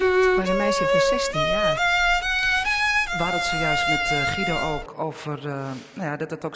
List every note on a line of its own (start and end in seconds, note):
0.00 0.42 F#4
0.45 1.33 C#5
1.33 1.77 D#5
1.77 2.21 F5
2.21 2.65 F#5
2.65 3.06 G#5
3.06 4.83 F5